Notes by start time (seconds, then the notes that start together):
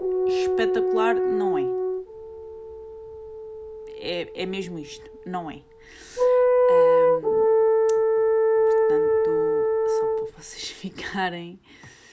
0.00 F#4
2.05 A4
6.16 B4
7.23 A4